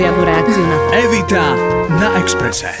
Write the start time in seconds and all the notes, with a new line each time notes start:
0.00 C#4 F4 G#4 C#5
0.34 C4
0.64 A#3 A#4
1.26 F3 A4 C5
1.56 D#4
1.88 F#3 C#4 A#4
2.20 F#4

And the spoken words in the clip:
žiadnu reakciu na to. Evita na Exprese.